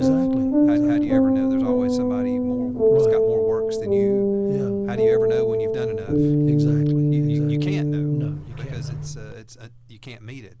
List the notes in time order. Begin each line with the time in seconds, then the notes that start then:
0.00 C4
0.51 D4
1.09 C4
1.64 B3
2.77 A3
3.84 G3
4.95 A3
6.09 D3